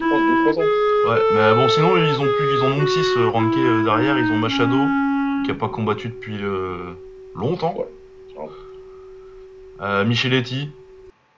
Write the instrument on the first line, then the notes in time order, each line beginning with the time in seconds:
clarinet
0.00 E4
0.57 G#4
1.11 A4
2.19 G#4
2.76 F#4
3.34 E4
3.88 D#4
4.46 C#4
5.56 F#4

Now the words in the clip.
2-3 ans Ouais mais bon sinon ils ont plus ils en ont que 6 rankés euh, derrière, ils ont Machado qui a pas combattu depuis euh, longtemps. Ouais. Euh, Micheletti.